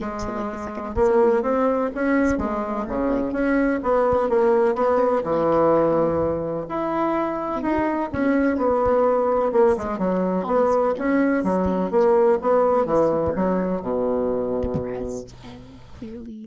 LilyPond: \new Staff \with { instrumentName = "bassoon" } { \time 4/4 \tempo 4 = 126 gis2 ais4 c'4 | cis'4 gis4 cis4 cis'4 | b4 ais4 b4 e4~ | e2 e'2 |
dis'4 cis'4 b2 | ais8 gis8 fis4 b4 cis'4 | fis4 ais4 b4 e4 | fis4 b,2. | }